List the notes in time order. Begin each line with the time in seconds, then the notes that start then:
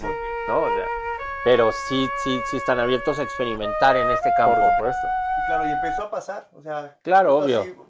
0.02 A#4
1.18 C#5
3.60 D#5
4.21 F5
4.82 F#5